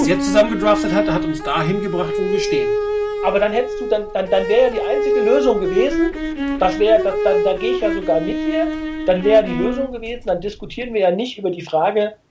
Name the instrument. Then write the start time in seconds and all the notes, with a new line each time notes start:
viola
0.00 C#4
0.45 D#4
1.39 G#4
4.26 A#4
4.72 G#4
5.63 F#4
5.88 E4
6.14 D#4
6.36 C#4
6.61 D#4
6.86 E4
6.95 F#4
7.08 G#4
7.57 F#4
7.81 E4
8.01 D#4
9.20 C#4
9.44 B3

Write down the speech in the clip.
bis jetzt zusammen gedraftet hat, hat uns dahin gebracht, wo wir stehen. Aber dann hättest du, dann, dann, dann wäre ja die einzige Lösung gewesen, das wäre, da, da, da gehe ich ja sogar mit dir, dann wäre die Lösung gewesen, dann diskutieren wir ja nicht über die Frage,